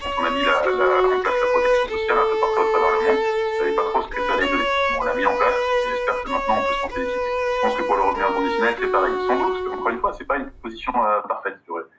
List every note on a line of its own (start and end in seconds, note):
0.00 0.62 C#5
0.64 1.25 F#4
1.25 1.88 B4
1.89 4.07 A4
4.12 4.41 B4
4.41 5.00 C#5
5.00 6.25 B4
6.26 6.89 C#5
6.90 8.14 B4
8.14 8.77 A#4
8.77 10.02 F#4